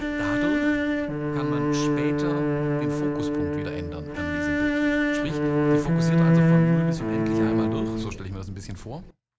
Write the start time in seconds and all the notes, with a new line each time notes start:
0.00 D4
1.08 D3
4.15 D4
5.28 D3
5.86 E3
6.98 A2